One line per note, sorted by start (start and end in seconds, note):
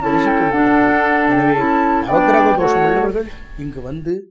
0.00 0.51 C#4
0.00 0.51 E4
0.00 2.07 A4
0.00 0.25 A5
0.25 0.51 G5
0.51 1.54 D4
0.51 1.56 D4
0.51 1.28 F#5
1.30 1.53 G5
1.53 2.05 C#4
1.53 2.07 E4
1.53 2.04 A5
2.07 2.58 B3
2.07 2.57 D4
2.07 2.58 D5
2.07 2.59 G5
2.57 3.09 A3
2.57 3.08 F#4
2.57 3.09 C#5
2.57 3.10 F#5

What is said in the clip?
தரிசிக்க முடிகிறது. எனவே நவகிரக தோஷம் உள்ளவர்கள் இங்கு வந்து